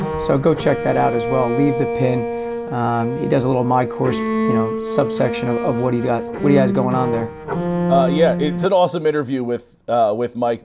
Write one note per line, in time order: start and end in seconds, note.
0.00 0.58 D#3
0.59 4.05 A#3
4.08 5.19 A3
5.19 6.35 A#3
6.37 6.92 G3
6.92 7.49 D#3
7.53 8.64 F3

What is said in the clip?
So go check that out as well. Leave the pin. Um, he does a little my course, you know, subsection of, of what he got, what he has going on there. Uh, yeah, it's an awesome interview with uh, with Mike.